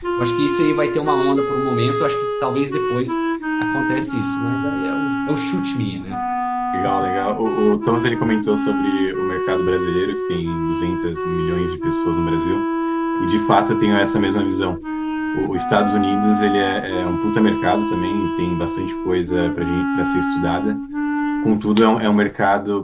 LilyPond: \new Staff \with { instrumentName = "clarinet" } { \time 4/4 \tempo 4 = 89 f'4. fis'8 gis'2 | fis'8 e'8 dis'4 cis'2~ | cis'4 b2 fis'8 e'8 | dis'8 cis'4 fis'2 e'8~ |
e'8 fis'4 e'2~ e'8~ | e'2 dis'4 b4~ | b4 e'2.~ | e'8 d'8 cis'2 d'4 | }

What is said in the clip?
Eu acho que isso aí vai ter uma onda por um momento. Eu acho que talvez depois acontece isso. Mas aí é um, é um chute minha, né? Legal, legal. O, o Thomas ele comentou sobre o mercado brasileiro, que tem 200 milhões de pessoas no Brasil. E de fato eu tenho essa mesma visão. Os Estados Unidos ele é, é, um puta mercado também, tem bastante coisa para ser estudada. Contudo, é um, é um mercado